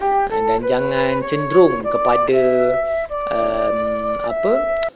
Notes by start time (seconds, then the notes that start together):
0.00 G4
0.29 A4
0.61 B4
1.21 C#5
1.83 D5
2.32 E5
3.09 D5
4.29 E5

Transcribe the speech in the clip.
uh, dan jangan cenderung kepada um, apa